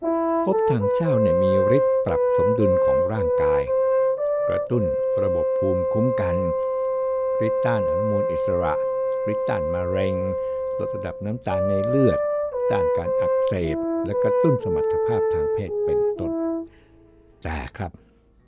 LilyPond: \new Staff \with { instrumentName = "horn" } { \time 4/4 \tempo 4 = 115 e'4 a'8 b'8 c''2 | b'4 c''4 b'4 c''4 | d''4 c''2.~ | c''1~ |
c''1~ | c''2 d''2 | b'4 c''4 e'4 b'4 | a'2 gis'4 e'4 | }